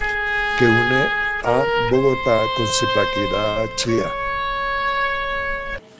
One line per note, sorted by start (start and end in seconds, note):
0.00 1.44 G#4
1.44 1.92 A#4
1.92 3.85 C5
3.87 5.78 C#5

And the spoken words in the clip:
que une a Bogotá con Zipaquirá, Chía.